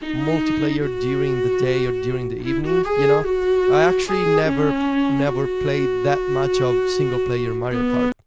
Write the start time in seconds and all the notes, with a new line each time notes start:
0.02 D#4
0.81 F#4
2.44 E4
2.64 F#4
2.85 G#4
3.24 F#4
4.07 G#4
4.44 C#4
5.27 F#4
7.72 B3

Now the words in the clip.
multiplayer during the day or during the evening. You know, I actually never never played that much of single player Mario Kart.